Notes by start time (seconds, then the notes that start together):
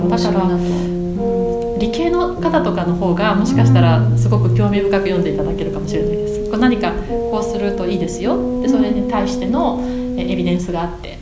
0.00 F3
1.17 A#3
2.36 F3
3.53 A#2
4.72 G3
5.86 G#3
7.09 A#3
8.24 B3